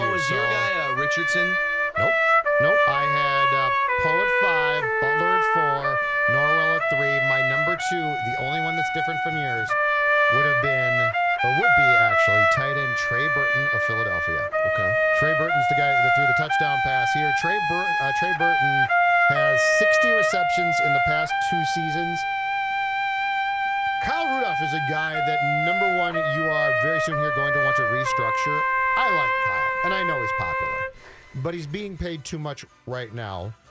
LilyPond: \new Staff \with { instrumentName = "trumpet" } { \time 4/4 \tempo 4 = 62 cis''4 d''4 e''8 d''8 cis''4 | b'4 a'4 d''4 e''4 | fis''2 d''4 e''8 f''16 g''16 | f''8 e''8 d''2 dis''4 |
f''4 g''4 gis''4 g''8 f''8 | dis''4 f''4 g''2~ | g''2 f''4 dis''4 | d''4 c''2. | }